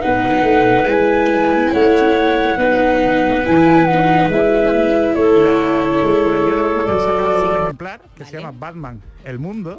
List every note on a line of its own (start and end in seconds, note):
0.00 0.42 B3
0.00 0.86 D#4
0.00 1.72 B4
0.00 0.87 F#5
0.42 0.84 A3
0.84 1.69 G#3
0.84 2.58 E4
0.84 1.73 G#5
1.72 2.57 A3
1.72 2.57 C#5
1.72 3.44 F#5
2.57 3.42 B3
2.57 3.44 D#4
2.57 5.14 B4
3.44 4.27 E3
3.44 3.87 E4
3.44 3.84 G#5
3.84 4.32 D#4
3.84 4.27 F#5
4.27 5.13 G#3
4.27 6.89 E4
4.27 5.14 E5
5.14 6.01 A3
5.14 7.71 A4
5.14 6.85 C#5
6.02 6.87 G#3
6.85 7.71 F#3
6.85 7.71 F#4
6.85 7.71 D5